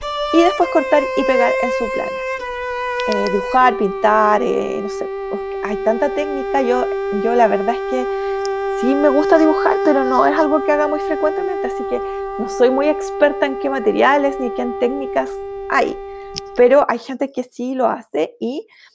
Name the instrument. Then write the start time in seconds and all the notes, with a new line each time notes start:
violin
0.01 D5
0.61 C5
2.39 B4
3.61 G4